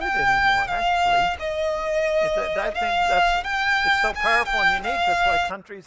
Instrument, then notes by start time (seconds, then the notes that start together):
violin
0.00 G5
0.67 F5
1.39 D#5
2.74 F5
3.43 G5
4.15 G#5
4.45 G5
4.83 F5